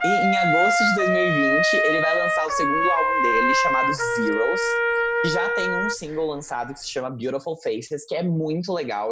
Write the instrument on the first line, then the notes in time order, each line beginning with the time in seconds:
trumpet
0.00 F5
0.98 D#5
2.48 C#5
2.96 C5
3.99 A#4